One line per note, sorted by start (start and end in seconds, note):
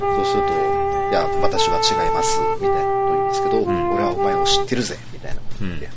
0.00 1.53 G4
1.53 2.57 A4
2.58 3.61 G4
3.62 4.13 F4
4.13 4.65 G4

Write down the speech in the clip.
そうすると、いや、私は違います、みたいなことを言うんですけど、ん。俺はお前を知ってるぜ、みたいなことを言って、うん。